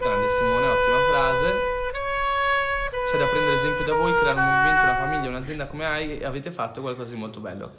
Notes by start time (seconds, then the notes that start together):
0.00 B4
1.93 C#5
2.92 B4
3.90 A#4
4.35 F#4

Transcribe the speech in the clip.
Grande Simone, ottima frase. C'è da prendere esempio da voi, creare un movimento, una famiglia, un'azienda come hai e avete fatto qualcosa di molto bello.